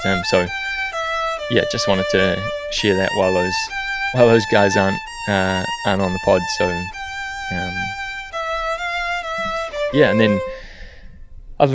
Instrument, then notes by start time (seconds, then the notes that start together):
violin
0.00 F5
0.22 A5
0.46 G5
0.92 E5
1.38 D5
2.77 A#5
3.21 A5
3.69 G5
4.15 A5
5.06 A#5
5.99 A5
6.93 G5
8.32 E5
8.78 F5
9.23 E5
9.72 D5
9.91 C5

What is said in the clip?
to him. So yeah, just wanted to share that while those while those guys aren't uh, aren't on the pod. So um, yeah, and then other